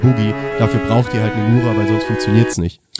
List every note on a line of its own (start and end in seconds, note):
0.00 0.52 C#3
0.00 1.03 C#4
0.00 1.02 G#4
0.00 1.03 E5
0.52 1.01 C#4
1.01 1.52 B3
1.01 1.56 D#4
1.01 2.53 B4
1.01 1.54 F#5
1.54 2.05 E4
1.54 2.03 E4
1.54 2.53 G#5
2.03 2.53 D#4
2.03 2.53 F#4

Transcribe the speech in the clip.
Boogie, dafür braucht ihr halt eine Nura, weil sonst funktioniert's nicht.